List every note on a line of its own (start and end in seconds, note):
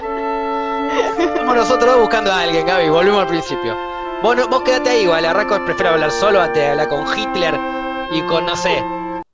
0.00 1.16 C#4
0.00 2.30 A4
0.00 1.16 E5
0.00 1.15 A5
1.15 2.31 D4
1.15 2.31 D5
1.15 2.30 F5
2.30 3.44 E4
2.30 3.45 G4
2.30 4.59 C5
2.30 3.46 G5
3.44 4.01 F4
3.44 6.92 F4
3.44 5.77 A5
4.03 4.61 E4
4.59 5.20 D4
4.59 6.89 D5
5.20 5.76 C4
5.76 6.92 A#3
5.76 8.08 G5
6.90 8.07 C4
6.90 8.06 E4
6.90 9.21 C5
8.06 9.23 F3
8.06 8.63 F4
8.06 9.23 A5
8.67 9.23 E4